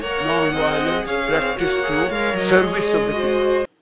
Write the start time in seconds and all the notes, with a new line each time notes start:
0.00 A#3 A#4 C#5 F#5
0.52 C4 G#4 D#5
1.05 C#4 C#5 F5
1.31 C4
1.57 A#3 F#4 F#5
1.83 G#4
2.10 G#3 A#4 F5
2.33 F#3 D#5
2.58 G#3 G#4
3.11 F#4 C5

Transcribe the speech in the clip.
Non-violence practiced through service of the people.